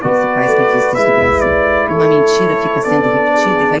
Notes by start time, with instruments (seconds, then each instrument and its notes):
0.00 tuba B3, trombone F#4, horn B4, trumpet D5
0.46 tuba A3
0.94 tuba G#3, trombone E4, trumpet E5
1.40 trumpet D5
1.88 tuba A3, horn A4, trumpet C#5
2.83 tuba B3, trombone D4, trumpet D5
3.33 horn G#4